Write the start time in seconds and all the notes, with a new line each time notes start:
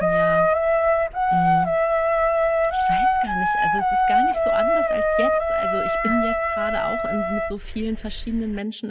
0.00 D#5
0.54 E5
1.13 F#5
1.65 E5
2.70 F#5
3.26 G#5
3.79 F#5
4.33 E5
4.87 D#5
5.39 E5